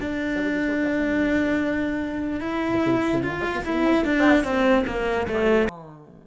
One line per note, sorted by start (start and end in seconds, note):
0.00 2.40 D4
2.40 3.21 E4
3.22 3.63 F4
3.64 4.04 E4
4.04 4.44 D4
4.44 4.84 C4
4.86 5.27 A#3
5.27 5.68 A3